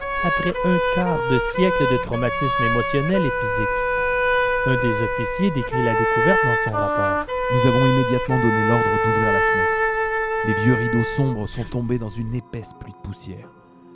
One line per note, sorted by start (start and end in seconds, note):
0.00 0.52 C#5
0.54 1.04 B4
1.04 1.53 A#4
1.53 2.05 B4
2.12 3.13 C#5
3.13 5.70 B4
5.70 6.71 A4
6.71 7.23 D4
7.27 8.29 B4
8.29 11.39 A4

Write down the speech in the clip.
après un quart de siècle de traumatisme émotionnel et physique. Un des officiers décrit la découverte dans son rapport. Nous avons immédiatement donné l'ordre d'ouvrir la fenêtre. Les vieux rideaux sombres sont tombés dans une épaisse pluie de poussière.